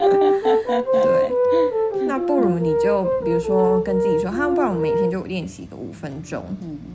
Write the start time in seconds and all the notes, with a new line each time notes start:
0.00 G4
0.42 A4
0.65 B4
0.85 C5
1.28 B4
1.71 A4
1.91 G4
2.15 F4
2.58 A#4
3.02 C5
3.22 A#4
3.43 A4
3.85 A#4
4.30 F4
4.71 A#4